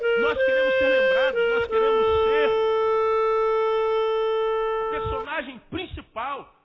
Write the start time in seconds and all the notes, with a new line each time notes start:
0.00 A#4
0.35 C5
1.32 A#4
1.69 A4